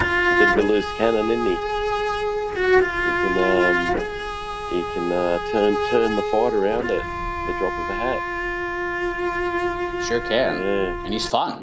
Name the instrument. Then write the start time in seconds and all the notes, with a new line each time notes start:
cello
0.00 F4
0.59 G#4
2.55 F#4
2.81 F4
3.97 G#4
6.82 F4